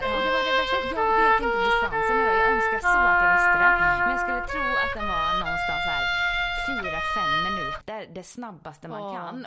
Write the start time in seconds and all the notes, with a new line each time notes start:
0.01 C5
0.96 A4
1.41 A#4
1.91 A4
2.82 F4
4.48 C#5
4.98 D#5
5.44 F5
6.83 D#5